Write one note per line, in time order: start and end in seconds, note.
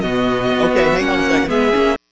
0.00 0.50 B2
0.00 0.99 B3
0.00 1.48 F#4
0.00 0.73 D#5
0.50 0.98 B3
0.76 0.99 E5
0.98 1.47 A#3
0.98 1.47 C#4
0.98 1.48 F#5
1.47 1.72 G#3
1.47 1.71 B3
1.47 1.96 G#4
1.47 1.96 E5
1.73 1.96 A#3
1.73 1.96 C#4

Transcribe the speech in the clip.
Okay, hang on a second.